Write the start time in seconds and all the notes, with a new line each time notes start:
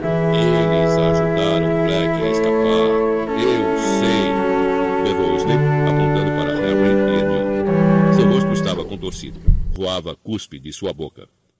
0.00 E3 E4 G#4 E5
2.15 A3 A4 C#5
3.26 C#4 E4 A4
3.82 G3
4.36 F#3 F#4
5.45 D3 D4
6.56 G3 G4 B4
7.64 E3 G3 C#5